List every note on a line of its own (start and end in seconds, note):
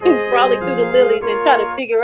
0.00 0.29 G#3
0.00 1.19 G#4
0.00 1.21 C5
0.00 0.60 D#5
0.29 0.59 G3
0.60 0.91 F3
0.60 1.21 F5
0.91 1.21 G#3
1.21 1.79 A#3
1.21 1.79 F4
1.21 1.79 A#4
1.21 1.79 C#5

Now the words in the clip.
frolic through the lilies, and try to figure